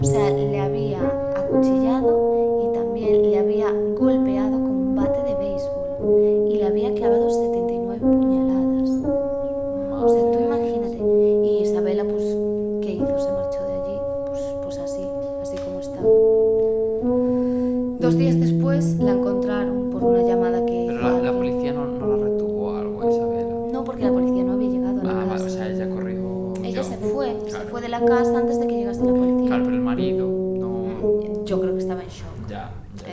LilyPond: \new Staff \with { instrumentName = "tuba" } { \time 4/4 \tempo 4 = 60 cis4 cis'8 c'8 ais4 gis4 | c'4 cis'4 gis4 ais4 | c'4 cis'4 ais4 gis4~ | gis4 cis'2. |
a4 b4 e4 b4 | ais4 b4 gis4 ais4 | b4 fis2 gis4 | ais4 b4 fis4 gis8 fis8 | }